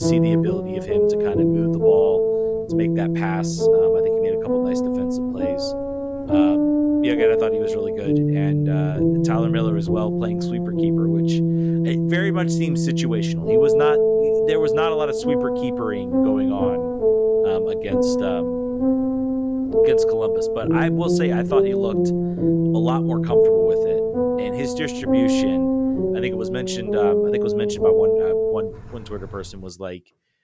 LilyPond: \new Staff \with { instrumentName = "tuba" } { \time 4/4 \tempo 4 = 67 e8 fis8 gis8 e8 a4 e4 | a4 b4 cis'4 d'4 | a4 d4 e4 f4 | e2. a4~ |
a4 b4 c'8 b8 a4 | b4 c'4 a4 e8 f8 | g8 f8 e4 a4 b4 | c'4 fis4 gis4 a4 | }